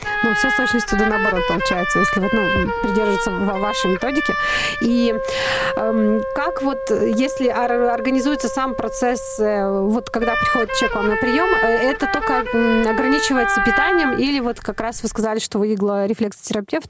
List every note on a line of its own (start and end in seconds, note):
0.04 0.87 G#4
0.87 1.09 G4
1.11 1.33 A4
1.35 1.57 B4
1.59 1.76 C5
1.76 2.20 D5
2.21 2.66 C5
2.66 3.54 A#4
3.54 3.98 C5
4.00 4.87 D5
4.87 10.20 C5
10.20 10.65 D5
10.68 10.89 C5
10.89 11.09 A#4
11.09 11.98 A4
12.00 12.20 G4
12.20 12.42 A4
12.45 12.87 B4
12.87 13.31 A4
13.34 14.23 G4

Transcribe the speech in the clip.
Ну, все с точностью до наоборот получается, если вот, ну, придерживаться вашей методике. И эм, как вот, если организуется сам процесс, э, вот когда приходит человек к вам на прием, э, это только ограничивается питанием или вот как раз вы сказали, что вы иглорефлексотерапевт,